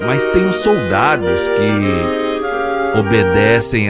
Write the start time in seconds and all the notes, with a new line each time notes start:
0.00 D#4 F#4 A#4 D#5
0.60 G#3 F4 B4
1.20 A#3 A#4 D5
1.80 C4 D#4 G#4 D#5
2.40 C#4 F5
3.01 A#3 A#4 G5